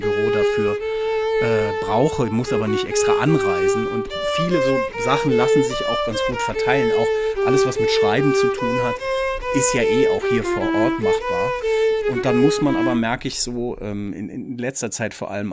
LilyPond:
\new Staff \with { instrumentName = "violin" } { \time 4/4 \tempo 4 = 147 gis'2 a'2~ | a'2 gis'8 fis'8 gis'4 | g'2 d''4 c''4 | ais'4 a'4 d''4 c''8 ais'8 |
a'2 g'4 a'4 | g'4 b'4 c''4 b'4 | a'4 g'8 f'8 e'4 a'8 b'8~ | b'8 a'4 gis'16 fis'16 gis'4 e'4 | }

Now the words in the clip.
Büro dafür äh, brauche, muss aber nicht extra anreisen. Und viele so Sachen lassen sich auch ganz gut verteilen. Auch alles, was mit Schreiben zu tun hat, ist ja eh auch hier vor Ort machbar. Und dann muss man aber, merke ich so, ähm, in, in letzter Zeit vor allem